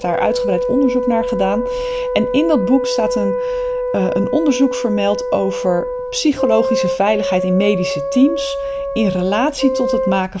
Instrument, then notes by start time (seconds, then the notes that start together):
horn
0.00 B4
6.36 C5
7.03 C#5
9.58 C5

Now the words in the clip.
daar uitgebreid onderzoek naar gedaan. En in dat boek staat een, uh, een onderzoek vermeld over psychologische veiligheid in medische teams in relatie tot het maken